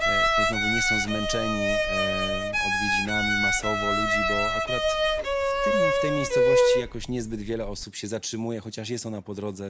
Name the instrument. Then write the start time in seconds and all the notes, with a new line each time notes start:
violin
0.00 E5
0.53 F#5
1.07 D#5
2.53 G#5
3.08 F#5
3.62 E5
4.67 D#5
5.24 C#5
6.29 B4